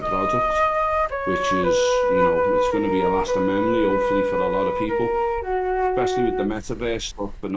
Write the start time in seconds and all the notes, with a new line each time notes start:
0.00 D#5
1.10 C#5
1.63 B4
2.71 A#4
3.26 B4
4.88 A#4
5.42 F#4